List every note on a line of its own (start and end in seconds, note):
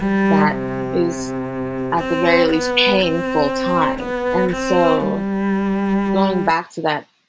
0.00 0.47 G3
0.47 1.97 C3
1.99 2.49 C4
2.50 3.00 B3
3.01 3.99 C4
3.99 4.49 B3
4.52 5.00 C4
5.00 6.50 G3